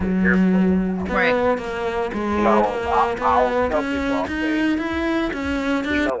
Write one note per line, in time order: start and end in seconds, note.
0.00 1.06 F#3
1.09 1.58 B3
1.58 2.11 A#3
2.13 2.64 G#3
2.64 3.17 A#3
3.18 3.71 B3
3.72 4.25 C#4
4.27 4.78 D#4
4.78 5.31 E4
5.33 5.84 C#4
5.84 6.10 D4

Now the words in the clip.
we're here for, though. right You know, I, I'll tell people, I'll say, we know